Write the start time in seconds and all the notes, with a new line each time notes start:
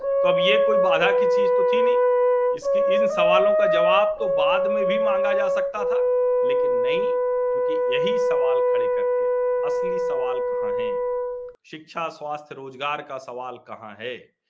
0.00 C#5
1.00 B4
2.62 C#5
3.10 D#5
4.17 C#5
5.77 B4